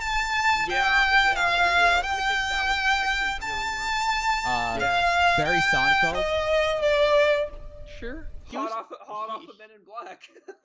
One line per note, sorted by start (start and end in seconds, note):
0.00 0.68 A5
0.69 1.35 G5
1.35 2.02 F5
2.02 3.39 G5
3.41 4.77 A5
4.79 5.44 F5
5.44 6.12 G5
6.14 6.81 D#5
6.81 7.49 D5